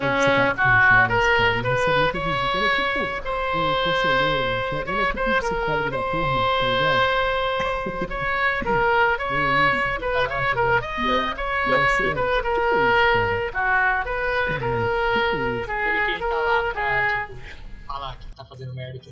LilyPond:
\new Staff \with { instrumentName = "oboe" } { \time 4/4 \tempo 4 = 111 cis'4 fis'4 ais'4 b'4 | cis''2 c''2~ | c''4 cis''8 c''8 ais'4 c''4~ | c''2. cis''4 |
ais'4 cis''4. b'8 cis''8 ais'8 | dis''4 cis''4. b'8 ais'4~ | ais'4 fis'4 b'4 ais'4~ | ais'4 gis'4 ais'4 gis'4 | }